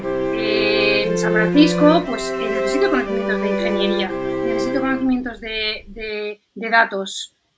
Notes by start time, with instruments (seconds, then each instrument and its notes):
0.00 cello C3, viola E4, violin G4 C5
1.01 cello F3, viola F4, violin A4
1.52 violin B4 D5
2.02 cello C4, viola G4, violin C5 E5
3.05 cello G3, violin B4 D5
3.58 viola F4
4.07 cello C3, viola E4, violin G4 C5